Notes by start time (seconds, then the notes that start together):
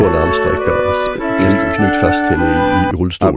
0.00 A3 F#4 A4 C#5
0.57 B3 B4 D5
1.16 C#4 E4 A4 E5
1.76 D4 F#5
2.36 B3 B4 G5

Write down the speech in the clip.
på en armsträcka, Just knyt, knyt fast henne i, i ja, rullstolen.